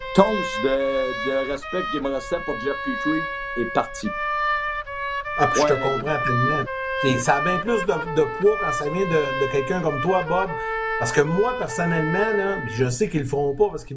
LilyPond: \new Staff \with { instrumentName = "oboe" } { \time 4/4 \tempo 4 = 149 c''2 cis''2 | dis''4 cis''2.~ | cis''2 d''2 | cis''4 d''4 e''4 d''4~ |
d''8 c''4. d''4 c''8 ais'8 | a'4 d''4 c''2~ | c''8 d''8 c''8 ais'8 a'2 | b'4 a'2. | }